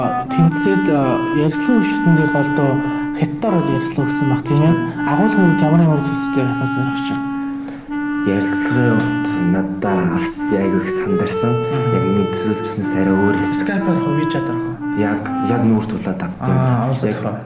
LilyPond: \new Staff \with { instrumentName = "clarinet" } { \time 4/4 \tempo 4 = 122 b8 c'8 d'4 e'4 d'4~ | d'2. e'4 | d'4 e'4 d'2 | cis'1 |
d'1 | fis'8 e'8 d'8 e'8 fis'8 gis'8 a'4~ | a'2 d'2 | e'2 d'4 c'4 | }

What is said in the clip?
тэнцээд ярилцлагын үе шатн дээр голдоо хятадаар бол ярилцлага өгсөн баг тийм ээ. Агуулгын үед ямар ямар зүйлсүүдийг асаас сонирхож байна Ярилцлагын хувьд надад авс би айгүй их сандарсан. Яг миний төсөөлжснээс арай өөр хоо вичат арах уу? Яг яг нүүр тулаад ба.